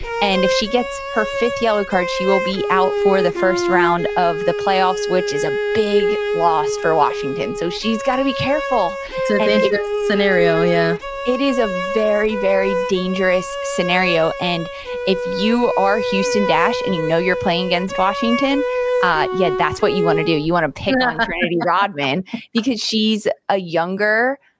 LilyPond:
\new Staff \with { instrumentName = "violin" } { \time 4/4 \tempo 4 = 94 ais'8 c''8 cis''2 c''4 | gis'4~ gis'16 f'4 gis'4.~ gis'16~ | gis'1~ | gis'16 cis''2 c''4 gis'8.~ |
gis'4~ gis'16 cis''2 b'8.~ | b'16 cis''2. b'8.~ | b'1 | cis''4 b'4 fis'4 gis'4 | }